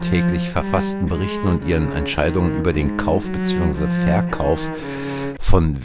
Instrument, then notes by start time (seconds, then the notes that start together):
cello
0.00 F3
0.54 G3
1.09 G#3
1.60 C#3
2.14 D#3
2.68 G#2
3.23 F#3
3.75 F3
4.32 D#3
4.81 C#3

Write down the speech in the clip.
täglich verfassten Berichten und ihren Entscheidungen über den Kauf bzw. Verkauf von